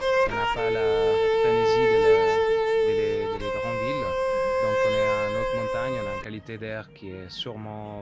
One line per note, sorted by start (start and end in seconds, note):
0.00 0.28 C5
0.29 0.56 A#4
0.56 3.39 A4
3.40 6.23 C5